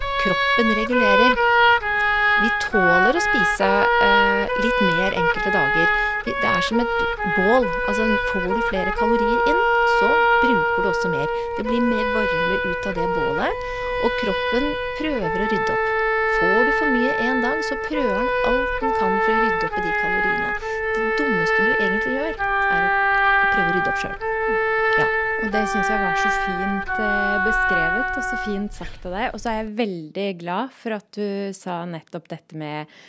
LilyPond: \new Staff \with { instrumentName = "oboe" } { \time 4/4 \tempo 4 = 67 cis''4 b'8 ais'8 gis'4 fis'8 gis'8 | ais'4 b'8. ais'16 gis'4 cis''8 ais'8 | gis'8 b'4 ais'16 gis'16 ais'2~ | ais'4 b'4. ais'8 b'4~ |
b'4 a'2. | b'4 a'4 gis'4 a'4~ | a'4 g'2 a'4~ | a'8 g'4. fis'2 | }